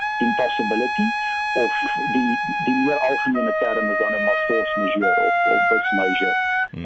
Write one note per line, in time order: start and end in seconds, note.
0.00 3.33 G#5
3.34 5.00 D#5
5.01 5.83 F5
5.83 6.66 F#5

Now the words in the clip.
impossibility of die die meer algemene term is dan nou maar force majeure of of bis majeure hmm.